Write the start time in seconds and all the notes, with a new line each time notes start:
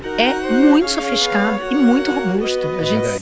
0.00 D#4 F#4 A#4 F#5
0.41 C5
0.80 C#4 G#4 C#5 F5
1.18 B3
1.59 A#3 F#4 F#5
2.39 B3 B4 D#5